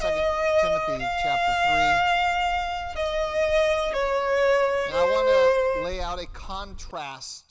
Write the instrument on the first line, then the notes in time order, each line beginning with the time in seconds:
violin
0.00 D#5
0.99 F5
2.95 D#5
3.93 C#5
4.91 C5